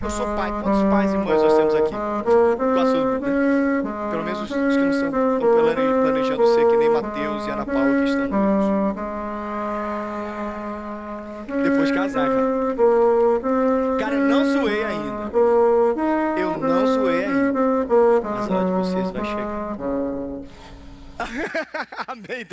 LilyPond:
\new Staff \with { instrumentName = "bassoon" } { \time 4/4 \tempo 4 = 94 gis4 g4 dis4 gis8 ais8 | c'4 cis'4 gis4 cis'4 | c'8 ais8 c'4 ais4 gis4 | cis'4 g4 gis2~ |
gis2 cis'4 c'4 | ais4 c'4 cis'4 gis4 | ais4 dis'4 c'4 cis'8 c'8 | ais8 gis8 fis4 gis4 cis4 | }